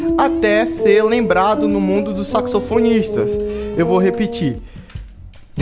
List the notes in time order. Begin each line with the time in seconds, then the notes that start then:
0.00 E4
0.77 A3
1.54 D4
1.92 C#4
2.30 B3
2.69 A3
3.07 G#3
3.82 A#3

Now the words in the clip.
até ser lembrado no mundo dos saxofonistas. Eu vou repetir